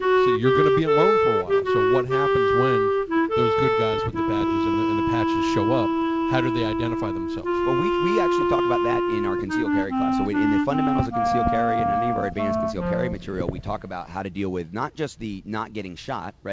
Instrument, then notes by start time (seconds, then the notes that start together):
clarinet
0.00 F#4
0.42 G4
0.83 A4
1.47 G4
1.62 F#4
2.08 G4
3.07 E4
3.28 A4
4.12 E4
7.42 F4
9.46 D#4
9.63 D4
9.87 C4
10.29 D4
10.66 C4
11.09 A#3
12.33 A3
12.74 F3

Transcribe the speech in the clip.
so you're going to be alone for a while. So what happens when those good guys with the badges and the and the patches show up? How do they identify themselves? Well, we we actually talk about that in our concealed carry class. So in the fundamentals of concealed carry and any of our advanced concealed carry material, we talk about how to deal with not just the not getting shot, right?